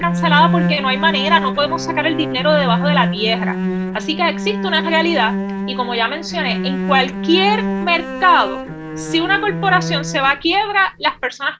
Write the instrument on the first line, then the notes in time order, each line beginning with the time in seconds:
cello
0.00 F3
0.76 G3
1.57 C3
2.37 F3
3.15 F#3
3.93 G3
6.28 F#3
7.12 G3
7.87 C4
8.68 D#3
9.47 E3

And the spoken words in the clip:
cancelada porque no hay manera, no podemos sacar el dinero de debajo de la tierra. Así que existe una realidad y como ya mencioné, en cualquier mercado, si una corporación se va a quiebra, las personas